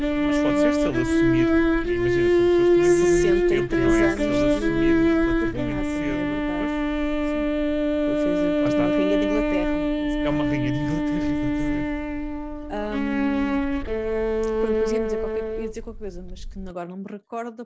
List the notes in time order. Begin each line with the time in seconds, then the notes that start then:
0.00 D4
0.93 E4
1.85 F4
3.70 E4
4.17 D4
4.61 E4
5.56 D4
12.90 C#4
13.86 A3